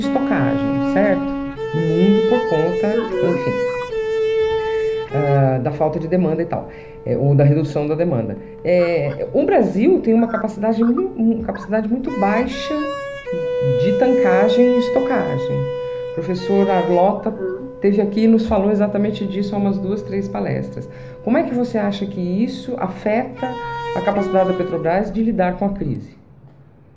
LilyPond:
\new Staff \with { instrumentName = "violin" } { \time 4/4 \tempo 4 = 77 cis'2 a'2 | b'4 a'4. gis'8 a'4~ | a'1~ | a'2.~ a'8 b'8 |
cis''4 b'2.~ | b'4 ais'4 b'2~ | b'1~ | b'2 ais'4 fis'4 | }